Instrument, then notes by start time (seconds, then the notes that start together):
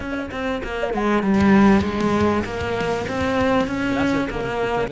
cello
0.00 C#4
0.31 C4
0.63 A#3
0.93 G#3
1.22 G3
1.82 G#3
2.44 A#3
3.08 C4
3.67 C#4
4.29 A#3